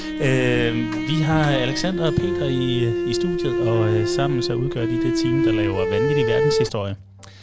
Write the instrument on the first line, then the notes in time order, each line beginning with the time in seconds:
viola
0.00 D#4
1.91 F4
4.79 E4
5.74 A4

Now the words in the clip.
Øh, vi har Alexander og Peter i, øh, i studiet, og øh, sammen så udgør de det team, der laver vanvittig verdenshistorie.